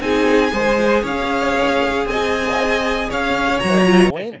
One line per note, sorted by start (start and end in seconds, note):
0.00 0.51 C4
0.00 0.51 D#4
0.00 0.52 G#4
0.00 1.04 G#5
0.51 1.03 G#3
0.51 3.59 G#4
0.51 1.02 C5
1.02 2.05 C#4
1.02 2.05 C#5
1.02 2.07 F5
2.05 3.07 C4
2.05 3.09 D#5
2.05 3.09 G#5
3.09 3.62 C#4
3.09 4.11 C#5
3.09 3.59 F5
3.59 4.11 F#3
3.59 3.85 F#4
3.59 4.10 A#5
3.85 4.11 F4